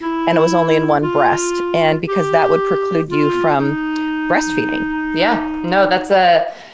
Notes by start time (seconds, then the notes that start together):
0.00 E4
0.99 F4
2.05 G4
3.08 F4
3.56 D#4